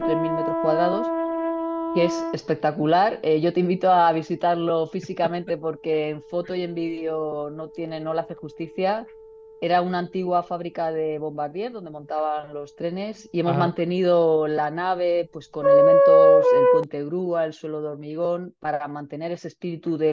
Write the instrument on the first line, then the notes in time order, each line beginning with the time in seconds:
horn
0.00 E4
2.41 A4
15.61 C#5
16.42 B4